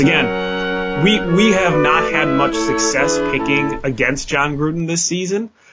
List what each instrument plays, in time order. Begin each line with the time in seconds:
0.00 bassoon F#3, viola C#4, clarinet A#4, oboe F#5
1.27 viola F#4, oboe C#5
1.68 bassoon B3, clarinet B4, oboe D5
1.91 bassoon A3
2.09 bassoon G#3, viola E4, oboe E5
2.51 bassoon A3, clarinet A4, oboe C#5
2.93 bassoon E3, viola D4, clarinet G#4, oboe B4
3.34 bassoon A2, viola C#4, clarinet E4, oboe A4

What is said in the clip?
again, we we have not had much success picking against Jon Gruden this season.